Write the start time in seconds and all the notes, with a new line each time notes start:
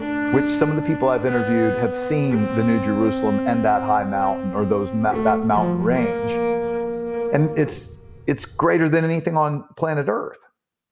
0.00 D4
1.26 B3
2.34 C4
5.14 A3
5.55 F3
5.95 A#3